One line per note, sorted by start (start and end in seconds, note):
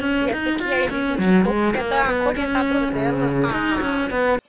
0.00 0.29 C#4
0.32 0.59 D#4
0.59 0.88 F4
0.90 1.18 C#4
1.18 1.45 F#3
1.45 1.74 G#3
1.76 2.05 A#3
2.05 2.34 B3
2.36 2.92 C#4
2.92 3.50 C#3
3.51 3.80 D#4
3.81 4.10 C#4
4.10 4.39 B3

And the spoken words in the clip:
e essa aqui a Elise indicou porque é da orientadora dela, a